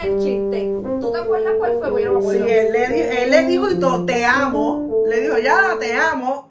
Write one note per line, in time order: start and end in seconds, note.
0.01 0.83 G3
0.83 1.03 C4
1.03 1.23 A#3
1.23 1.63 A3
1.63 1.83 A#3
1.85 2.05 G#3
2.06 2.46 G3
2.46 2.87 A3
2.89 3.28 A#3
3.28 3.69 C4
3.71 4.10 F3
4.10 4.31 A#3
4.34 4.51 C4
4.51 4.88 D4
4.88 6.12 A3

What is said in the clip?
el chiste, ¿tú te acuerdas cuál fue? Porque yo no me Sí, acuerdo. él le, él le dijo y todo, te amo. Le dijo, ya, te amo,